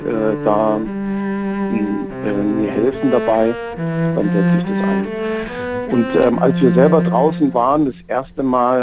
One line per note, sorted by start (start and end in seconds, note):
0.00 0.85 D3
0.85 2.10 G3
2.10 2.93 C3
2.93 3.35 A3
3.35 3.77 A#3
3.77 4.19 E3
4.23 4.64 F3
4.64 5.04 G3
5.04 5.46 A3
5.47 5.90 B3
5.92 6.33 C4
6.33 7.60 F3